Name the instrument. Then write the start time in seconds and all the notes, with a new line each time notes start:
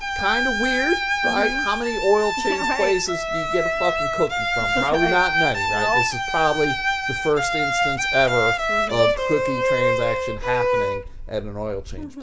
violin
0.00 G5
1.83 A5
3.07 E5
4.29 F5
4.93 G5
5.54 A5
6.11 G5
7.36 F5
7.97 G5
8.28 F5
8.58 E5
8.89 D5
9.16 C5
10.42 B4